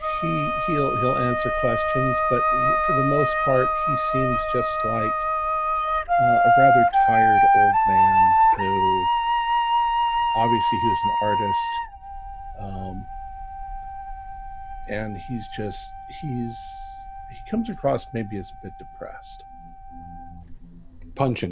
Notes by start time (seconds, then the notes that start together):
0.00 D#5
6.07 F5
6.92 G5
7.72 A5
8.57 A#5
11.87 G5